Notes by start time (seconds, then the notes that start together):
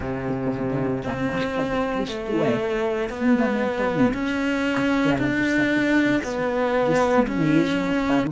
0.00 C3
1.03 C4
2.07 A3
3.09 B3
4.13 C#4
5.17 D4
6.23 B3
7.27 C#4